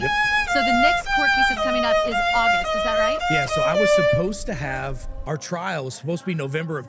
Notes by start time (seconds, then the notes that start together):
0.00 G#5
0.47 F5
1.05 G5
1.57 D#5
2.11 F5
2.64 D#5
3.20 F5
3.48 D#5
3.73 D5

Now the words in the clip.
Yep. So the next court case that's coming up is August. Is that right? Yeah, so I was supposed to have our trial was supposed to be November of